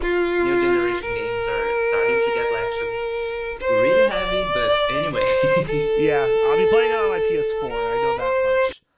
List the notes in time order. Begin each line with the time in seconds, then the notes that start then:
0.02 F4
1.01 A#4
3.60 C5
4.10 D5
5.13 C5
5.67 A4
7.69 A#4
8.19 C5